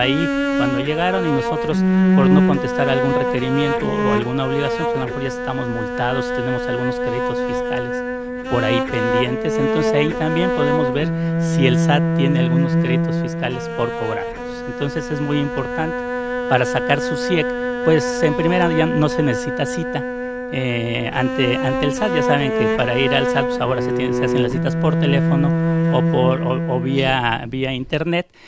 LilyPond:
\new Staff \with { instrumentName = "cello" } { \time 4/4 \tempo 4 = 71 cis'4 ais4 fis4 b4 | ais8 gis8 ais4 b2~ | b2 c'8 b8 a4 | b4 e2. |
ais4 b2.~ | b1~ | b4 c'4 b8 a8 b4 | b,4 e2. | }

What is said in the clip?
ahí cuando llegaron, y nosotros, por no contestar algún requerimiento o alguna obligación, pues a lo mejor ya estamos multados y tenemos algunos créditos fiscales por ahí pendientes. Entonces ahí también podemos ver si el SAT tiene algunos créditos fiscales por cobrarnos. Entonces es muy importante para sacar su CIEC, pues en primera ya no se necesita cita. Eh, ante, ante el SAT, ya saben que para ir al SAT pues ahora se, hacen las citas por teléfono o, por, o vía, vía internet,